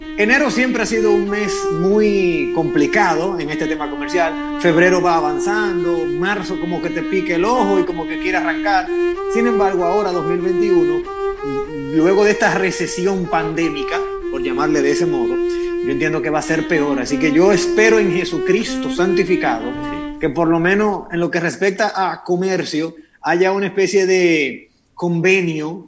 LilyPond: \new Staff \with { instrumentName = "viola" } { \time 4/4 \tempo 4 = 95 dis'4. f'8 g'4 f'4~ | f'4. dis'8 d'2 | f'2 dis'2 | d'8 dis'4. f'8 g'4 gis'8 |
g'8 f'4 g'8 gis'8 ais'4.~ | ais'4 gis'8 g'4 f'4.~ | f'2 dis'8 cis'8 c'8 f'8~ | f'4 fis'8 c'8 f'8 dis'8 d'4 | }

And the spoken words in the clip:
enero siempre ha sido un mes muy complicado en este tema comercial. Febrero va avanzando, marzo como que te pique el ojo y como que quiere arrancar. Sin embargo, ahora 2021 luego de esta recesión pandémica, por llamarle de ese modo, yo entiendo que va a ser peor. Así que yo espero en Jesucristo santificado que por lo menos en lo que respecta a comercio haya una especie de convenio,